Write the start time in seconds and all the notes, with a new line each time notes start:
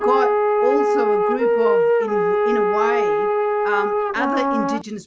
0.00 G#4
1.38 A#4
2.07 G#4
4.14 C#4